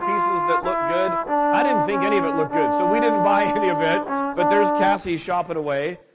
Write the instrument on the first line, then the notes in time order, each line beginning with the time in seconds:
trombone
0.00 F4
0.64 E4
1.26 D4
1.89 C#4
2.50 D4
4.08 C#4
4.36 D4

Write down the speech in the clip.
pieces that look good. I didn't think any of it looked good, so we didn't buy any of it, but there's Cassie shopping away.